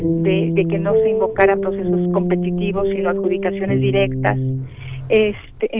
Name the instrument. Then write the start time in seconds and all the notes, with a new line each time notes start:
tuba
0.00 E3
0.88 A3
1.38 G3
1.83 F3
2.75 G3
3.68 C3